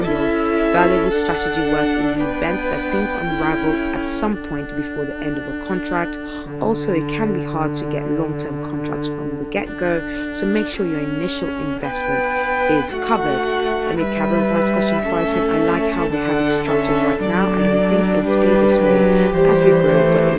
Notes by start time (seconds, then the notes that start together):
0.00 C#4 E4 A4 E5
1.10 D4 F#5
2.17 B3 B4 G5
3.24 C#4 E4 A4
4.31 D4 F#5
6.46 D3
9.66 D4
10.75 C#4
11.81 B3 B4 G5
12.89 A3 F#4 F#5
13.94 G3 B4 E5
15.03 A3 C#4 A4
16.10 D3 D4 F#5
16.64 C#4 E5
17.18 F#3 D4 D5
18.24 G3 G4 B4
18.80 F#3
19.32 E3 G3 C5
19.87 A3